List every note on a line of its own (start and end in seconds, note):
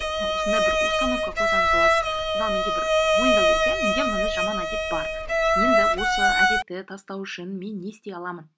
0.00 1.32 D#5
1.36 2.02 E5
2.02 5.26 D#5
5.28 5.97 E5
5.97 6.62 F#5